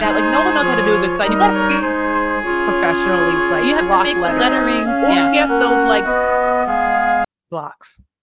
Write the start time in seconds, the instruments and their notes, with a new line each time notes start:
0.00 bassoon G#3, clarinet D#4, oboe G#4, flute C5
0.59 bassoon F3, clarinet F4, flute C#5
1.21 bassoon G3, clarinet D#4, oboe A#4, flute D#5
1.54 flute C#5
1.81 bassoon G#3, oboe G#4, flute C5
2.42 bassoon C#3, clarinet F4, flute C#5
4.24 bassoon C4, clarinet D#4, flute D#5
4.83 clarinet C#4, bassoon C#4, flute F5
5.47 bassoon A#3, oboe F#4, flute F#5
6.04 bassoon B3, clarinet B3, flute D#5
6.66 bassoon G#3, oboe G#4, flute F5